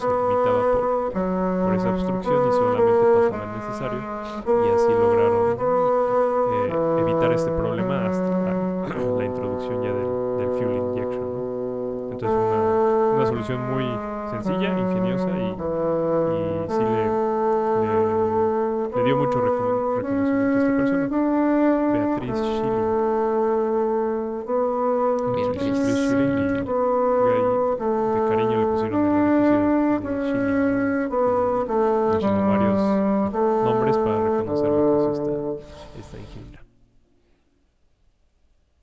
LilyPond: \new Staff \with { instrumentName = "bassoon" } { \time 4/4 \tempo 4 = 54 b4 fis4 b8 ais8 gis4 | ais4 b4 e4 fis4 | b,2. a4 | gis4 fis4 e4 a4~ |
a4 b4 cis'4 d'4 | a2 b4 cis'4 | b4 a4 d'4 cis'4 | b8 a8 g4 a4 d4 | }